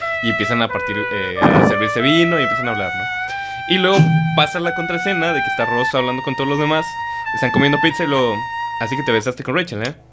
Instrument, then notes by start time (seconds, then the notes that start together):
trumpet
0.00 E5
0.69 B4
1.35 D5
1.98 E5
2.64 F#5
3.29 G5
4.63 F#5
5.27 G5
5.59 A5
5.96 A#5
7.25 A5
7.89 A#5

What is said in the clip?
Y empiezan a partir, eh, a servirse vino y empiezan a hablar, ¿no? Y luego pasa la contraescena de que está Ross hablando con todos los demás. Están comiendo pizza y lo... Así que te besaste con Rachel, ¿eh?